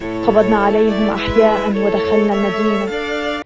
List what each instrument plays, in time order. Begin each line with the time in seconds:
0.00 cello A2, viola E4, violin A4 C#5
0.57 cello A3
0.86 violin D5
1.13 cello G#3, violin B4 E5
1.72 cello A3, violin A4 C#5
2.31 viola A4, violin C#5 E5
2.87 cello D4, violin D5 F5